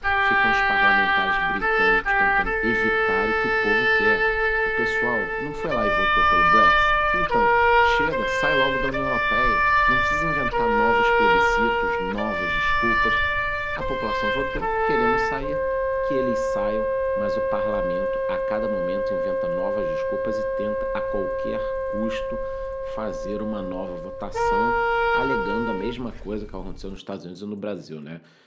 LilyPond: \new Staff \with { instrumentName = "oboe" } { \time 4/4 \tempo 4 = 74 g'2 a'8 g'8 a'4~ | a'2. d''4~ | d''4 ais'4 c''4 d''4~ | d''4 ais'2 d''4~ |
d''4 c''4 a'4 c''4~ | c''1~ | c''1~ | c''2 ais'2 | }